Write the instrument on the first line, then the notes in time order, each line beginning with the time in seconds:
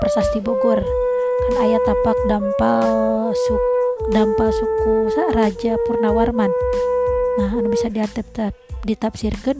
horn
0.00 D5
0.43 C5
0.82 B4
2.39 C#5
3.20 B4
3.96 A4
5.55 A#4
6.32 B4
7.51 A#4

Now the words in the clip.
prasasti Bogor. Kan ayat tapak dampal suk dampal suku Raja Purnawarman. Nah anu bisa ditafsirkan